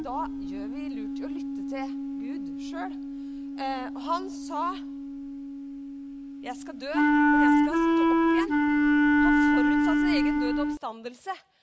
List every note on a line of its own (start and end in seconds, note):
0.00 6.92 C#4
6.93 7.69 D4
7.69 8.46 E4
8.47 10.77 D4